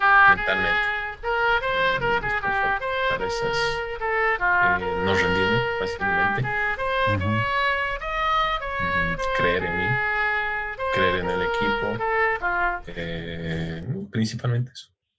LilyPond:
\new Staff \with { instrumentName = "oboe" } { \time 4/4 \tempo 4 = 150 g'4 gis'2 ais'4 | c''4 ais'8 gis'8 g'4 c''4 | ais'2 a'4 f'4 | ais'2. g'4 |
gis'4 c''4 cis''2 | dis''4. cis''4. c''4 | gis'2. c''4 | ais'2 a'4 f'4 | }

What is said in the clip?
mentalmente. Mm, después fortalezas, eh, no rendirme fácilmente, mm, creer en mí, creer en el equipo, Eh, principalmente eso,